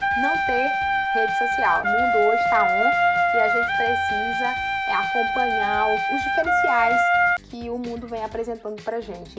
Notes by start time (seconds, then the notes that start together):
0.00 G5
1.83 F5
3.68 G5
6.45 F5